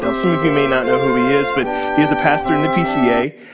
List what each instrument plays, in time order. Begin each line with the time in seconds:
0.00 tuba C4, trombone G4, flute C5, violin E5
0.41 tuba A#3
0.80 tuba A3, trombone F4, violin F5
1.61 tuba B3, trombone D4, flute G4, violin G5
2.43 trombone C4, tuba C4, violin E5
2.85 trombone D4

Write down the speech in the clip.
Now, some of you may not know who he is, but he is a pastor in the PCA.